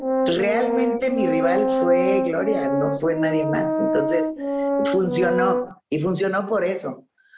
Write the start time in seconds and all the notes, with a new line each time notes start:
0.00 C4
0.35 A#3
1.05 C4
2.34 C#4
3.03 D#4
4.36 C#4
5.00 B3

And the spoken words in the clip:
realmente mi rival fue Gloria, no fue nadie más. Entonces, funcionó y funcionó por eso.